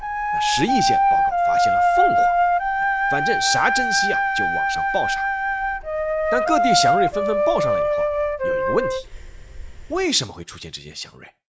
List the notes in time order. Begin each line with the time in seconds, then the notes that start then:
0.00 G#5
0.66 G5
1.30 F5
2.59 G5
5.82 D#5
6.45 F5
7.11 D5
8.38 C5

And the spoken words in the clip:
那石邑县报告发现了凤凰，哎，反正啥珍稀啊，就往上报啥。但各地祥瑞纷纷报上来以后啊，有一个问题：为什么会出现这些祥瑞？